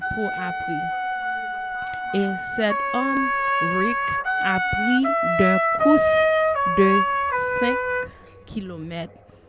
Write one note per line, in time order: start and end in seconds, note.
0.00 2.69 F#5
2.69 4.22 C#5
4.24 5.01 F#5
5.03 5.79 E5
5.79 6.54 D#5
6.54 7.31 C#5
7.31 8.08 B4